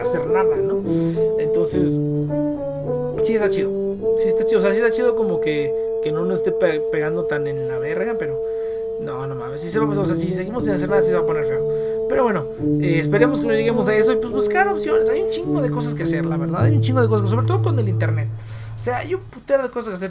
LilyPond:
\new Staff \with { instrumentName = "tuba" } { \time 4/4 \tempo 4 = 105 b8 a8 g8 e8 a4 d4 | d'8 cis'8 b8 a8 g4 a4~ | a1~ | a1~ |
a4 d8 e8 fis8 d8 a4~ | a2 d4 d'8 cis'8 | b8 a8 gis4 a4 d4 | e4 a,2. | }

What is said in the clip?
hacer nada, ¿no? Entonces, sí está chido. Sí está chido. O sea, sí está chido como que, que no nos esté pe pegando tan en la verga, pero no, no mames. Si, o sea, si seguimos sin hacer nada, sí se va a poner feo. Pero bueno, eh, esperemos que no lleguemos a eso y pues buscar opciones. Hay un chingo de cosas que hacer, la verdad. Hay un chingo de cosas, sobre todo con el internet. O sea, hay un putero de cosas que hacer.